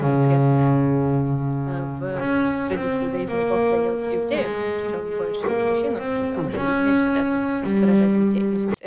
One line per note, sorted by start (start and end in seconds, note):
0.00 2.18 C#3
2.19 2.73 C#4
2.75 3.28 C4
3.28 4.34 A#3
4.34 5.43 G#3
5.47 5.99 A#3
5.99 6.53 C4
6.56 7.63 C#4
7.63 8.72 G3